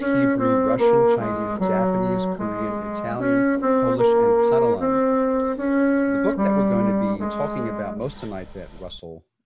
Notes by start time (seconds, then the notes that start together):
0.00 C#4
0.38 C4
0.78 A#3
1.19 G#3
1.59 F#3
2.37 G#3
3.18 C#4
3.61 C4
3.97 A#3
4.79 C4
5.57 C#4
6.36 G3
7.19 G#3